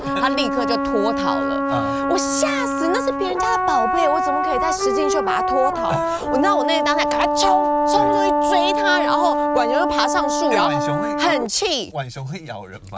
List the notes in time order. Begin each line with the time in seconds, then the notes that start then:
0.00 C#4
3.36 F#4
4.79 G4
5.26 F#4
5.73 E4
6.22 D4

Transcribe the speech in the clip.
他立刻就脱逃了。我吓死，那是别人家的宝贝，我怎么可以在实境秀把他脱逃？我知道我那个当下赶快冲冲出去追他，然后浣熊就爬上树，然后浣熊会很气，浣熊会咬人吗？